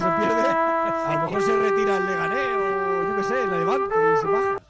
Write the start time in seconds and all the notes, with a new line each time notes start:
0.00 E4
1.33 G4
3.90 A4
4.24 G4